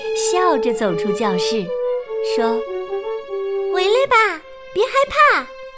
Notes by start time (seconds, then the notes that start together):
0.00 A4
0.84 G#4
1.20 A4
1.65 B4
2.06 A4
2.67 F#4
2.88 G4
3.03 A4
3.28 G4